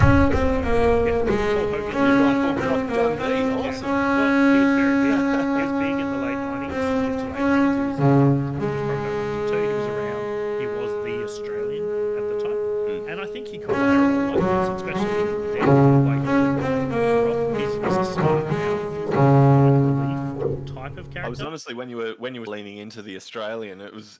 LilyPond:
\new Staff \with { instrumentName = "double bass" } { \time 4/4 \tempo 4 = 94 cis'8 c'8 ais4 gis4 cis'4 | c'8 ais8 c'4 cis'2~ | cis'2~ cis'8 c'4 cis'8~ | cis'8 cis4 gis2~ gis8~ |
gis1~ | gis4. cis'4 fis4 gis8~ | gis8 cis4 cis'8 c'8 ais4 gis8 | fis8 dis8 gis4 cis2 | }